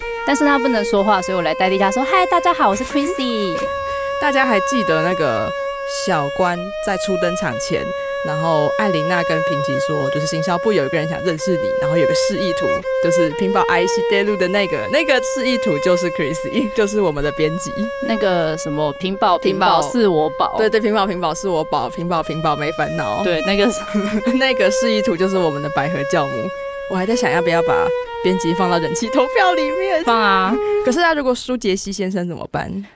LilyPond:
\new Staff \with { instrumentName = "violin" } { \time 4/4 \tempo 4 = 62 ais'4 c''2 cis''4~ | cis''2~ cis''8. dis''4 cis''16~ | cis''2.~ cis''8. c''16~ | c''8. cis''8 c''8 ais'4 c''4~ c''16~ |
c''4.~ c''16 cis''2 c''16~ | c''2. dis''4~ | dis''4 c''4 cis''2 | b'4 ais'4 c''4 ais'8 gis'8 | }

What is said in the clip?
但是他不能说话，所以我来代替他说：“嗨，大家好，我是 Chrissy。”大家还记得那个？小关在初登场前，然后艾琳娜跟平吉说，就是行销部有一个人想认识你，然后有个示意图，就是屏保 IC 带路的那个那个示意图就是 Chrissy，就是我们的编辑。那个什么屏保屏保是我宝，对对，屏保屏保是我宝，屏保屏保没烦恼。对，那个那个示意图就是我们的百合教母。我还在想要不要把编辑放到人气投票里面放啊？可是他如果输杰西先生怎么办？